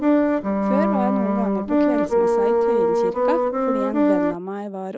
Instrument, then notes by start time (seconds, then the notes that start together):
bassoon
0.00 D4
0.43 G3
1.67 D4
2.09 A#3
3.13 B3
3.51 C4
3.92 D4